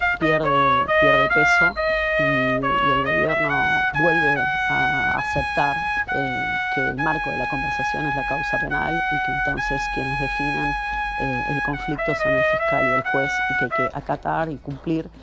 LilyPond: \new Staff \with { instrumentName = "trumpet" } { \time 4/4 \tempo 4 = 138 f''8 dis''8 cis''4 dis''4 f''4 | dis''2 cis''4 dis''8 e''8 | fis''4 gis''4 fis''2 | gis''2 fis''2 |
gis''1 | fis''2 gis''2~ | gis''2. fis''8 e''8 | dis''4 e''4 fis''4. e''8 | }